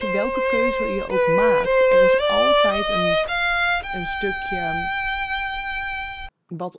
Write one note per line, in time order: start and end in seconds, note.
0.00 1.09 C5
1.10 1.64 B4
1.64 2.19 C5
2.19 2.70 D5
2.70 3.25 D#5
3.28 3.82 F5
3.83 6.28 G5